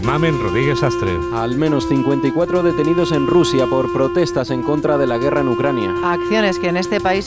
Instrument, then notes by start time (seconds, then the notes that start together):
clarinet
0.00 F4
1.63 E4
2.43 F4
4.43 E4
4.83 F4